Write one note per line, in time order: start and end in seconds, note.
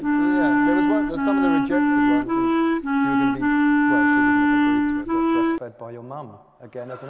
0.00 1.11 D4
1.13 1.67 C#4
1.67 2.23 D4
2.25 2.80 E4
2.81 3.37 C#4
3.38 5.05 D4
5.05 5.58 E4